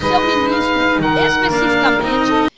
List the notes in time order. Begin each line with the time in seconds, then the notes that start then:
0.00 G#3 D#4 B4 D#5
0.50 F5
0.99 D#3 A#4 F#5
1.49 A#3 D4 F5
2.02 C4 D#4 D#5
2.28 A4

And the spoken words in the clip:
seu ministro especificamente,